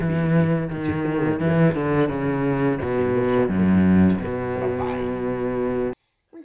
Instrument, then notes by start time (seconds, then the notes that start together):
cello
0.00 E3
0.70 D#3
1.40 E3
1.74 D3
2.08 C#3
2.81 B2
3.48 F#2
4.19 B2